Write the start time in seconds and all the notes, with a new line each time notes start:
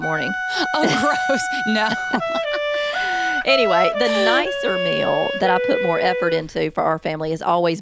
0.00 F#5
2.19 E5
2.44 D5
2.93 F#5
3.46 E5
3.94 D5
4.44 C#5
5.43 B4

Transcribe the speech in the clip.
morning. Oh, gross! No, Anyway, the nicer meal that I put more effort into for our family has always